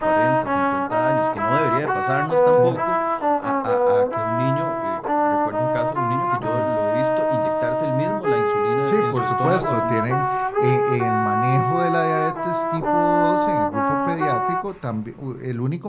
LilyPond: \new Staff \with { instrumentName = "trombone" } { \time 4/4 \tempo 4 = 131 dis'4 cis'4 dis'4 e'4 | fis'4 b4 e'4 d'8 cis'8 | b4 e'2 d'4 | dis'4 f'4 dis'2~ |
dis'2 gis'2 | fis'4 e'4 fis'4 gis'4 | fis'2. e'4 | d'2 cis'4 fis'4 | }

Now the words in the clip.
40, 50 años, que no debería de pasarnos tampoco, a, que un niño recuerdo un caso de un niño que yo lo he visto inyectarse el mismo la insulina. Sí, por supuesto, tienen eh, el manejo de la diabetes tipo 2 en el grupo pediátrico, también, el único